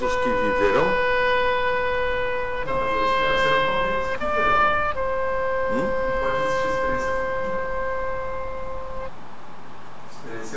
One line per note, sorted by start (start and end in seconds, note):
0.00 2.65 B4
2.65 4.17 C5
4.19 4.94 D5
4.94 9.09 C5